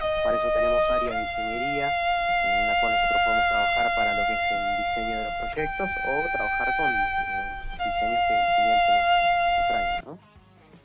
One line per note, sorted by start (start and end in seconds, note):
0.00 1.10 D#5
1.10 5.55 F5
5.57 7.78 G5
7.78 10.01 F5